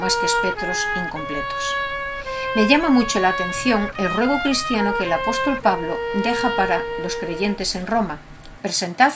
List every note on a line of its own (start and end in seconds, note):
0.00 0.55 A#4
0.55 1.11 G#4
1.15 2.24 C#5
2.24 2.80 C5
2.80 3.92 C#5
3.94 4.22 D#5
4.22 4.50 F5
4.50 4.77 D#5
4.77 5.04 A#4
5.04 5.60 C5
5.62 7.59 A#4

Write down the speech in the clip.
más que espectros incompletos. Me llama mucho la atención el ruego cristiano que el apóstol Pablo deja para los creyentes en Roma. Presentad